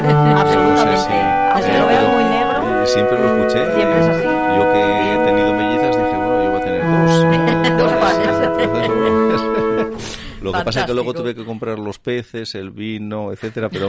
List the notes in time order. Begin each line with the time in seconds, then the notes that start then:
0.00 D3 D4 A4 F#5
0.55 D4
1.03 B3 B4
1.09 G5
1.55 A#3 C#4 C#5 F#5
2.62 B3 F#4 B4 D#5
3.14 A3
3.65 G#3 E4 E5
3.92 E3
4.19 B3 D#4 F#5
6.77 E3 E4 G#5
7.84 G#3 E5
8.86 A3 A4 C#5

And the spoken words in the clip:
absolutamente. Aunque lo vean muy negro. Siempre lo escuché. Siempre es así. Yo que he tenido mellizas dije, bueno, yo voy a tener dos, dos panes. Entonces, bueno, lo que pasa es que luego tuve que comprar los peces, el vino, etcétera, pero